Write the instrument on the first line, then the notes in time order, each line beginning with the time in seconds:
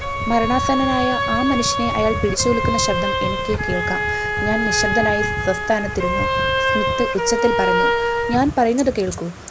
oboe
0.00 C#5
2.37 C5
3.57 G#4
5.98 C5
7.17 A#4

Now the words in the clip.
മരണാസന്നനായ ആ മനുഷ്യനെ അയാൾ പിടിച്ചു കൊടുക്കുന്ന ശബ്ദം എനിക്ക് കേൾക്കാം. ഞാൻ നിശബ്ദനായി സ്വസ്ഥാനത്തിരുന്നു. സ്മിത്ത് ഉച്ചത്തിൽ പറഞ്ഞു ഞാൻ പറയുന്നത് കേൾക്കൂ.